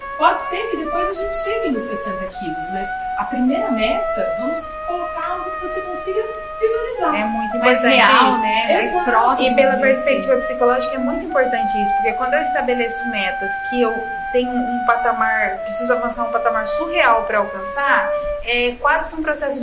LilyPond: \new Staff \with { instrumentName = "flute" } { \time 4/4 \tempo 4 = 104 cis''4. d''8 e''4 cis''4 | fis''2 e''2 | dis''1 | gis''4 e''4 a''4 gis''4 |
fis''4 dis''2 e''8 fis''8 | g''4 fis''4 g''2~ | g''4 fis''2 e''4 | d''2 cis''4 d''4 | }